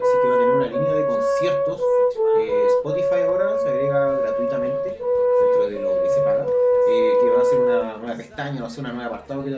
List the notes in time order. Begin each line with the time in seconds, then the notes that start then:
0.00 B4
0.70 C#5
1.78 B4
2.15 A4
2.48 B4
2.86 C#5
4.99 B4
5.72 C#5
6.43 B4